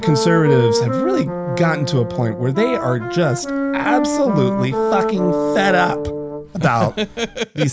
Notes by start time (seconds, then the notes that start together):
0.00 A3
0.42 A#3
0.85 C4
1.24 F3
2.53 E4
3.00 F4
3.42 C#4
3.83 D4
4.24 G3
4.70 A3
5.14 D3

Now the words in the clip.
conservatives have really gotten to a point where they are just absolutely fucking fed up about these